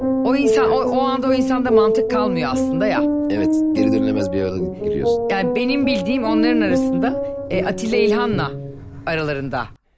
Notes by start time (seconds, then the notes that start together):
0.00 C4
0.42 A3
0.83 B3
1.24 C4
1.68 A3
2.09 B3
2.51 C4
2.94 D4
3.35 D#4
3.74 C4
4.14 C#4
4.59 F#3
4.79 G#3
5.02 A#3
5.40 B3
5.82 C#4
6.24 D#4
6.68 C4
7.09 C#4
7.52 F#3
7.90 G#3
8.32 C#3